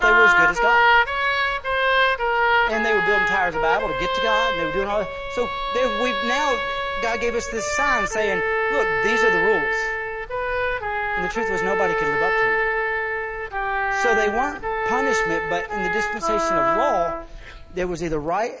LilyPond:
\new Staff \with { instrumentName = "oboe" } { \time 4/4 \tempo 4 = 111 f'4 ais'4 cis''4 c''4 | ais'4 gis'4. ais'8 c''4~ | c''4 cis''2.~ | cis''2 d''4 a'4~ |
a'2. b'4 | gis'4 a'2.~ | a'4 g'2 a'4~ | a'4 gis'4 e'2 | }